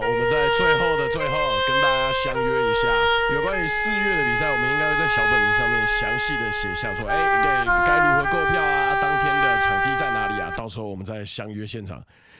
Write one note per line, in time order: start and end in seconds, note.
0.01 1.19 A#4
1.19 2.34 C5
2.34 3.51 A#4
3.51 7.04 G#4
7.06 7.65 G4
7.65 8.23 F4
8.23 10.58 G4